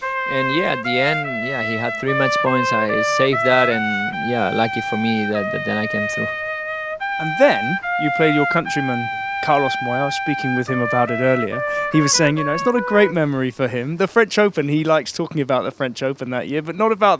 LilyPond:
\new Staff \with { instrumentName = "trumpet" } { \time 4/4 \tempo 4 = 146 c''2 f''4 e''4~ | e''4 d''4 c''4 d''4 | e''4 fis''4 g''2~ | g''4 dis''2.~ |
dis''4 g''2 f''4~ | f''4 g''2.~ | g''2 d''4 e''4 | d''4 cis''8 b'8 cis''4 b'4 | }